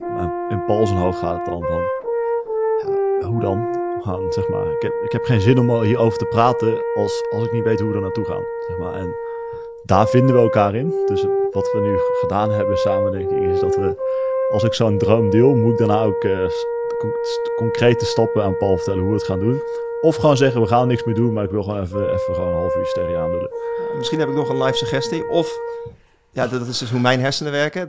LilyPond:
\new Staff \with { instrumentName = "horn" } { \time 4/4 \tempo 4 = 74 f'2 c''8 ais'8 a'8 g'8 | f'4 ais'2.~ | ais'1~ | ais'16 c''4 g'4 b'4 c''8.~ |
c''16 g'4 c''4 ais'4.~ ais'16~ | ais'1~ | ais'2. c''4~ | c''4 ais'2. | }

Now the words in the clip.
Maar in Paul zijn hoofd gaat het dan van, ja, hoe dan? Gaan, zeg maar. ik, heb, ik heb geen zin om hierover te praten als, als ik niet weet hoe we er naartoe gaan. Zeg maar. En daar vinden we elkaar in. Dus wat we nu gedaan hebben samen, denk ik, is dat we, als ik zo'n droom deel, moet ik daarna ook uh, concrete stappen aan Paul vertellen hoe we het gaan doen. Of gewoon zeggen, we gaan niks meer doen, maar ik wil gewoon even, even gewoon een half uurtje tegen je aandullen. Misschien heb ik nog een live suggestie. Of ja, dat is dus hoe mijn hersenen werken.